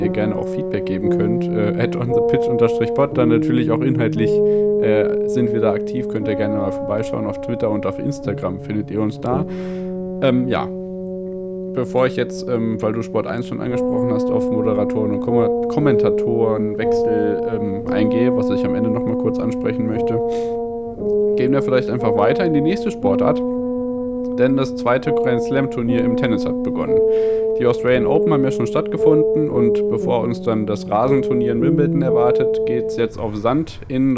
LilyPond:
\new Staff \with { instrumentName = "tuba" } { \time 4/4 \tempo 4 = 58 fis4 f4 ais4 dis4 | gis2 cis'2 | cis4 fis2.~ | fis4~ fis16 b4. ais8 gis8.~ |
gis16 ais4 b2 ais8.~ | ais16 gis4 ais4 b4.~ b16~ | b16 ais8. b4 a4 gis4 | a8 gis8 fis4 gis8 e8 a4 | }